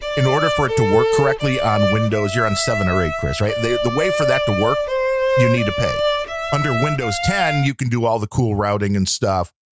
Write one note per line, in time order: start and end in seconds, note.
0.01 0.67 D5
0.67 1.37 A4
1.40 2.09 D5
2.11 3.48 E5
3.48 4.87 D5
4.87 5.57 C5
5.57 6.26 D5
6.27 6.97 E5
7.00 7.68 F5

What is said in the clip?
in order for it to work correctly on Windows, you're on seven or eight, Chris, right? The, the way for that to work, you need to pay. Under Windows 10, you can do all the cool routing and stuff